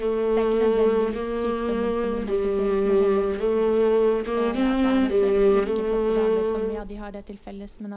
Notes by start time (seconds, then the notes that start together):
0.00 A3
1.14 A#3
2.28 G3
3.39 A3
4.26 A#3
4.54 C4
5.10 G3
5.67 A3